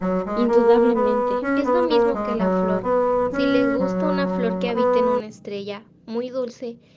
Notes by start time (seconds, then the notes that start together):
0.00 F#3
0.25 G#3
0.47 A#3
0.94 B3
1.41 C#4
1.64 B3
1.89 A#3
2.13 G#3
2.38 F#3
2.82 B3
3.32 C#4
3.79 F#3
4.74 B3